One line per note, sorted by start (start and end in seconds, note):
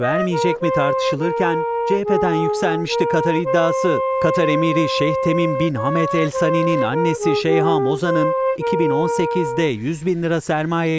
0.00 0.29 D#5
0.29 0.57 A#4
0.60 1.17 C5
1.17 2.00 A#4
2.00 2.86 G#4
2.86 3.43 A#4
3.43 5.72 C5
5.72 6.30 C#5
6.32 6.89 C5
6.89 7.17 A#4
7.17 7.42 G#4
7.42 7.99 G4
8.02 8.58 C5
8.58 9.72 A#4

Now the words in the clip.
vermeyecek mi tartışılırken CHP'den yükselmişti Katar iddiası. Katar emiri Şeyh Temim bin Hamed El Sani'nin annesi Şeyha Moza'nın 2018'de 100 bin lira sermaye